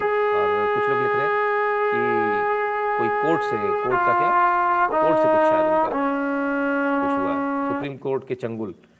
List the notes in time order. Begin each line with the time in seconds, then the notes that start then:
0.00 G#4
3.91 F4
4.91 D#4
5.91 C#4